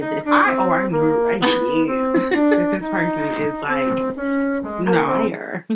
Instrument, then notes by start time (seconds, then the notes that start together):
bassoon
0.00 D#4
0.25 D4
0.44 C4
0.91 A#3
1.41 B3
1.86 C4
2.33 D4
2.80 D#4
3.67 C4
4.16 C#4
4.63 G#3
4.85 A#3
5.06 C4